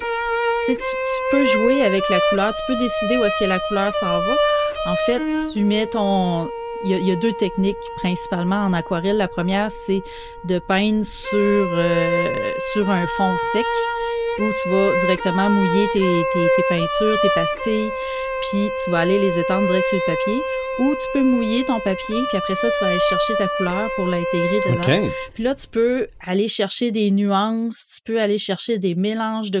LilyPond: \new Staff \with { instrumentName = "violin" } { \time 4/4 \tempo 4 = 76 ais'4 c''4. d''8 dis''4~ | dis''4 d''4 dis''8 dis'8 ais'4~ | ais'1~ | ais'2~ ais'16 c''4.~ c''16~ |
c''16 ais'2 c''4 ais'8.~ | ais'16 c''4 d''4 c''4.~ c''16~ | c''1 | d''2 c''2 | }